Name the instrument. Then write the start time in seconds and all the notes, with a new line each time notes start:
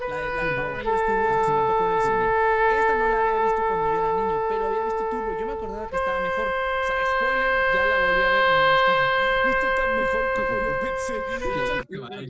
oboe
0.00 B4
0.85 A4
5.92 C5
11.40 B4